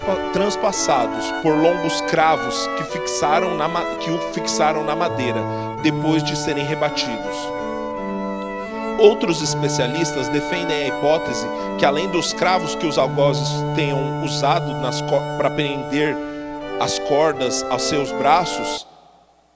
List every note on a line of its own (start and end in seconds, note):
0.00 0.71 D4
0.00 0.72 F#4
0.00 1.44 A4
0.00 0.70 D5
0.71 1.43 C#4
0.71 1.43 E4
0.71 1.07 E5
1.11 1.47 F#5
1.43 2.15 B3
1.43 2.15 D4
1.43 2.14 B4
1.43 2.18 G5
2.14 2.88 A#3
2.14 2.88 C#4
2.14 2.86 C#5
2.14 2.54 F#5
2.54 2.89 E5
2.88 3.25 B3
2.88 3.59 F#4
2.88 4.32 B4
2.88 3.61 D5
3.25 3.61 A3
3.59 4.34 G#3
3.59 5.76 E4
3.59 3.97 E5
3.97 4.33 D5
4.33 5.06 A3
4.33 7.22 A4
4.33 5.76 C#5
5.07 5.79 A2
5.76 6.52 D3
5.76 8.68 D4
5.76 7.93 F#5
6.54 6.84 D4
6.84 7.21 C#4
7.21 7.57 B3
7.21 8.67 B4
7.58 7.95 A3
7.95 8.64 G3
7.95 9.40 E5
8.64 9.37 A3
8.64 9.39 C#4
8.64 10.84 A4
9.39 10.11 D3
9.39 12.28 D4
9.39 11.57 F#5
10.11 10.48 D4
10.51 10.83 C#4
10.83 11.19 B3
10.83 12.28 B4
11.24 11.57 A3
11.57 12.29 G3
11.57 13.02 E5
12.28 13.01 A3
12.28 13.00 C#4
12.28 16.62 A4
13.01 15.90 D3
13.01 17.34 D4
13.01 16.60 F#5
15.90 16.60 D4
16.60 17.32 B3
16.60 18.07 G4
16.60 17.32 D5
17.34 18.42 C4
17.34 17.71 C4
17.34 18.06 E5
17.71 18.07 A#3
18.06 18.43 A3
18.06 18.78 A4
18.06 18.78 F5
18.43 18.78 B3
18.43 18.78 D4